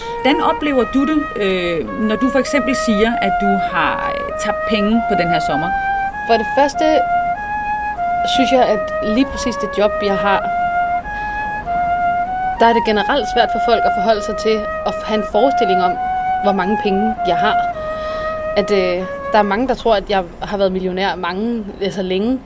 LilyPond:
\new Staff \with { instrumentName = "flute" } { \time 4/4 \tempo 4 = 98 ais'4 dis''2 cis''4 | dis''4 f''4 cis''4 dis''4 | f''4 g''4 gis''4 f''4 | gis''4 f''4 dis''4 cis''4 |
dis''4 f''4 gis''4 f''4 | fis''8 ais''8 gis''8 fis''8 f''4 dis''4~ | dis''4 f''4 fis''4 gis''8 fis''8 | f''4 dis''2 cis''4 | }